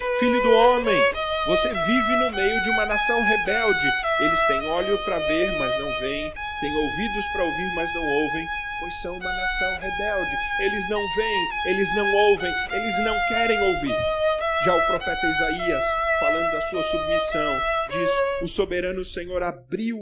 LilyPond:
\new Staff \with { instrumentName = "violin" } { \time 4/4 \tempo 4 = 104 b'4. cis''8 dis''4 e''4 | fis''4 gis''4 fis''4 e''4 | dis''2. gis''4~ | gis''1 |
fis''4 gis''2 ais''4 | gis''4. fis''8 f''2 | dis''4 e''4 fis''4 e''4~ | e''4 dis''4 e''4 cis''4 | }